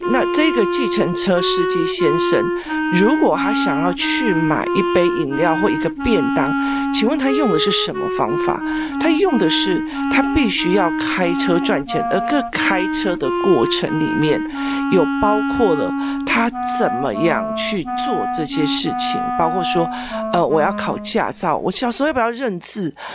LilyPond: \new Staff \with { instrumentName = "clarinet" } { \time 4/4 \tempo 4 = 91 f'2 fis'4 f'4 | dis'4 cis'4 dis'4 f'4 | dis'4 cis'2 gis'4 | fis'8 f'8 dis'8 cis'8 dis'4 cis'4 |
dis'4 cis'4 ais4 dis'4 | f'4 dis'4 cis'2~ | cis'4 b4 a4 b4 | cis'8 b2 a8 gis4 | }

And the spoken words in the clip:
那这个计程车司机先生，如果他想要去买一杯饮料或一个便当，请问他用的是什么方法？他用的是他必须要开车赚钱，而个开车的过程里面有包括了他怎么样去做这些事情。包括说，呃，我要考驾照，我小时候要不要认字？